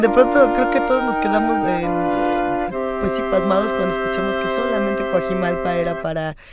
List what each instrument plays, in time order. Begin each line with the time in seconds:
0.00 bassoon D4, clarinet F4, oboe A#4, flute F5
0.90 clarinet D#4, bassoon D#4, flute G5
1.80 bassoon D4, clarinet F4, oboe B4, flute F5
2.70 bassoon C4, clarinet G4, oboe C5, flute E5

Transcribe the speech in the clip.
De pronto creo que todos nos quedamos en, pues sí, pasmados cuando escuchamos que solamente Coajimalpa era para